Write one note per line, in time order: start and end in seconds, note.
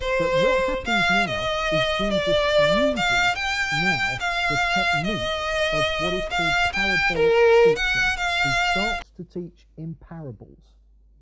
0.01 0.84 C5
0.85 1.26 F5
1.26 2.10 D#5
2.10 2.94 D5
2.96 3.35 F5
3.35 4.18 G5
4.20 5.03 F5
5.03 6.29 D#5
6.30 6.72 F5
6.72 7.14 G5
7.14 7.76 A#4
7.76 8.16 F#5
8.16 9.00 F5